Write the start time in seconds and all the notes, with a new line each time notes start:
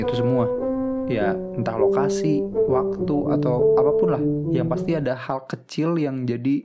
0.01 B3
0.60 C4
1.19 F#3
1.76 G3
2.54 A3
2.67 G3
2.99 F#3
3.23 D3
3.56 A3
4.16 D3
4.44 E3
4.73 F#3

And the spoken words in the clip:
itu semua. Ya, entah lokasi, waktu, atau apa pun lah yang pasti ada hal kecil yang jadi